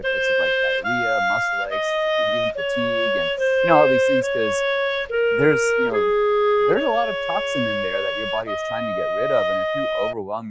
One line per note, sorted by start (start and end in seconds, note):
0.03 0.83 C5
0.83 1.67 F5
1.69 2.54 D#5
2.54 3.38 C#5
3.38 4.22 C5
4.22 5.07 C#5
5.09 5.92 A#4
5.92 6.74 G#4
6.74 8.43 C#5
8.46 10.13 D#5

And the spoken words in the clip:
effects of like diarrhea, muscle aches, even fatigue, and, you know, all these things because there's you know there's a lot of toxin in there that your body is trying to get rid of and if you overwhelm